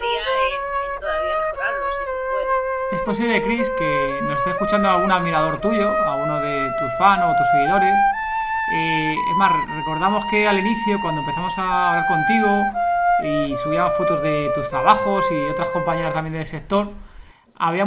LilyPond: \new Staff \with { instrumentName = "flute" } { \time 4/4 \tempo 4 = 118 ais'8 c''8 cis''4 dis''4 cis''4 | c''2 ais'4 c''4 | cis''4 dis''4 cis''4 dis''4 | e''2 f''4 g''4 |
a''2 b''4 ais''4~ | ais''2. g''4~ | g''4 f''4 dis''8 d''4.~ | d''4 c''2. | }